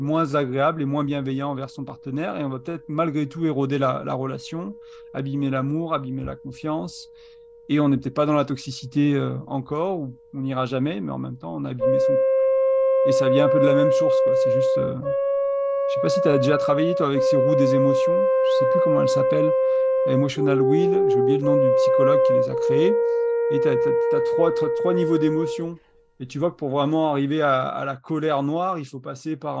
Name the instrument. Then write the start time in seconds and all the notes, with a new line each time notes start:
horn
0.00 A#4
11.79 C5
15.02 C#5
17.13 C5
20.36 G4
21.42 C5
22.50 A#4